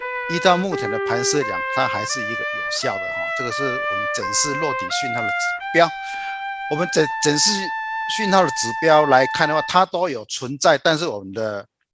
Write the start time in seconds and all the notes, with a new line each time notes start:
0.00 B4
0.71 G4
1.40 C5
2.08 D5
2.81 E5
3.49 D5
4.21 C5
4.89 F5
5.59 G5
6.98 A5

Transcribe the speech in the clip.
依照目前的盘势来讲，它还是一个有效的哈，这个是我们检视落底讯号的指标。我们检检视讯号的指标来看的话，它都有存在，但是我们的